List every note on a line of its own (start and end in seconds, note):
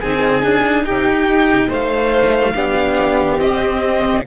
0.00 0.43 C4
0.00 2.55 D#4
0.00 0.85 G#4
0.00 0.85 G#5
0.43 0.84 D4
0.84 1.68 D#4
0.84 1.68 G4
0.84 1.69 G5
1.68 2.54 A3
1.68 2.52 C5
1.68 3.39 F5
2.55 3.40 B3
2.55 3.37 D4
2.55 4.22 G4
3.37 4.22 C4
3.37 4.22 D#5